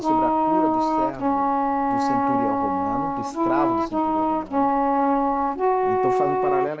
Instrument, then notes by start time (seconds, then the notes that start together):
saxophone
0.00 D#4
1.15 C#4
3.32 E4
3.87 D#4
4.47 C#4
5.56 F#4